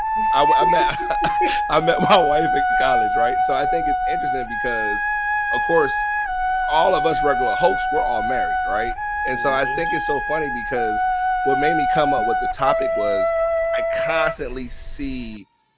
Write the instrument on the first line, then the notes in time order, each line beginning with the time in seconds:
flute
0.00 A5
0.90 G#5
1.79 F#5
4.47 G#5
6.26 F#5
8.95 G#5
10.74 F#5
12.58 E5